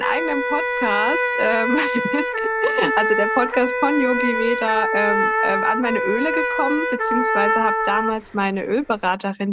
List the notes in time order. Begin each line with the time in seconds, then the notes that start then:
0.00 B4
2.33 A4
3.52 B4
4.67 A4
5.83 B4
6.99 A4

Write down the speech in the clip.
eigenen Podcast, ähm, also der Podcast von Yogi Veda, ähm, äh, an meine Öle gekommen, beziehungsweise habe damals meine Ölberaterin,